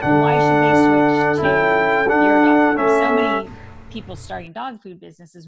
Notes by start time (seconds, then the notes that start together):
0.00 D3 D4 A4 F#5
0.69 D4
1.37 C#4 E4
1.43 G5
2.08 D4 F#5
2.75 A3 C#4 E5